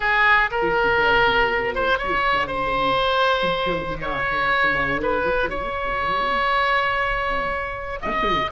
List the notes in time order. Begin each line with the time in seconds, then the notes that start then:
0.00 G#4
0.50 A#4
1.74 C5
1.98 C#5
2.47 C5
4.01 C#5
5.02 B4
5.49 C#5
8.01 D#5